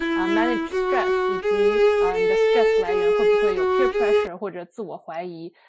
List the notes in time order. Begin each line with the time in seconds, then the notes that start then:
0.00 E4
0.71 F#4
1.42 G#4
2.13 A4
2.86 G#4
3.56 F#4
3.92 G#4